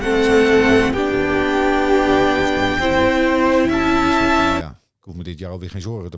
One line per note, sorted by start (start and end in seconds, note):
0.00 0.92 A3
0.00 0.95 C4
0.00 0.93 A4
0.00 0.92 F#5
0.92 2.77 B3
0.92 2.81 D4
0.92 2.77 G4
0.92 3.70 G5
2.78 3.68 C4
2.78 4.61 E4
2.78 3.68 C5
3.68 4.61 C#4
3.68 4.60 E5
3.68 4.61 A5